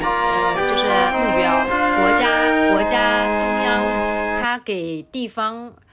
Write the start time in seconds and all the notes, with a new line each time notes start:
0.00 A#3 F4 D5 A#5
0.55 B3 G4 G5
0.87 F4
1.09 C4 D#4 C5
1.68 D4 F4 F5
1.95 A#4
2.23 D#4 G5
2.77 G#3 C5 G#5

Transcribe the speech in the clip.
呃，就是目标。国家国家中央他给地方